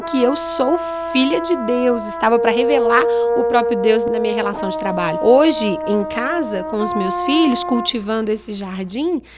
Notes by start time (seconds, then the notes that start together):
0.00 E4
2.27 A#3
4.55 D#4
6.78 F4